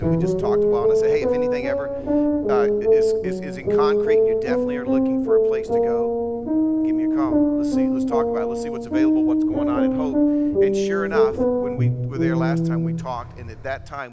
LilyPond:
\new Staff \with { instrumentName = "tuba" } { \time 4/4 \tempo 4 = 148 e8 fis8 gis4 a4 b4 | cis'4 d'4 gis4 a4 | fis4 gis4 a4 b4 | c'4 a4 ais2 |
dis'2 d'4 c'4 | ais2 dis'4. d'8 | c'4 d'4 g4. a8 | b4 b,4 e2 | }